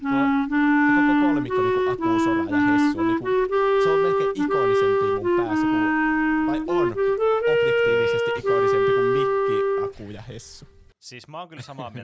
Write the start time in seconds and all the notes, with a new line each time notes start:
0.00 C#4
0.48 D4
1.46 F#4
1.98 E4
2.47 D4
2.94 E4
3.22 F#4
3.48 G4
4.35 D4
4.48 G4
5.21 F4
5.45 D#4
6.66 F4
6.94 G4
7.17 A4
7.41 A#4
8.43 G4